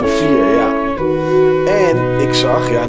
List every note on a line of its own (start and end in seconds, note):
0.00 0.95 A3
0.00 0.97 C#4
0.00 0.95 E4
0.00 0.97 C#5
0.95 1.91 D#3
0.95 1.92 F#4
0.95 2.87 F#4
0.95 2.87 B4
1.91 2.86 B2
1.91 2.87 D#4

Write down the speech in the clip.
Voor vier, ja. En ik zag, ja,